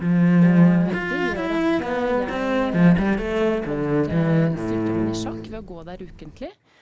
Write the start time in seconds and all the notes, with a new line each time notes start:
0.00 F3
0.93 F4
1.36 E4
1.82 B3
2.28 C4
2.73 F3
2.98 G3
3.18 A3
3.65 D3
4.10 E3
4.55 A2